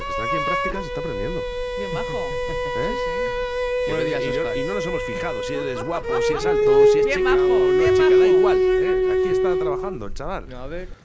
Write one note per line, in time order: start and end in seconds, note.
0.00 0.71 C#5
0.73 6.03 B4
6.03 6.38 A#4
6.39 7.10 G#4
7.11 9.93 F#4